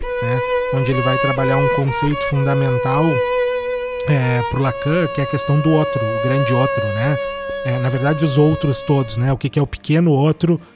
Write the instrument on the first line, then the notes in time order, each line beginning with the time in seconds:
violin
0.02 B4
0.90 C#5
1.36 B4
1.86 A#4
2.11 C#5
2.33 B4
4.19 A#4
4.53 B4
4.62 C#5